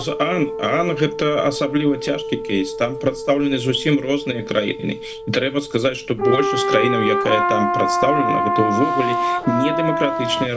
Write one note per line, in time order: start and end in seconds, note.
0.00 6.16 A4
6.19 7.26 G4
7.27 9.41 F4
9.42 10.47 E4